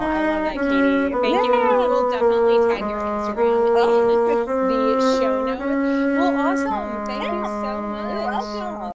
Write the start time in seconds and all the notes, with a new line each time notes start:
0.00 D#4
0.55 C#4
1.11 B3
2.19 A#3
2.79 G#3
3.35 A#3
4.45 C4
5.58 C#4
6.69 G#3